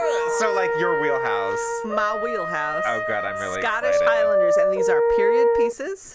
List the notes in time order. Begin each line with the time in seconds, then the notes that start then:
0.00 A#4
1.90 D#5
3.82 D5
4.76 A#4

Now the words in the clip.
So like your wheelhouse. my wheelhouse. Oh god, I'm really Scottish excited. Highlanders, and these are period pieces.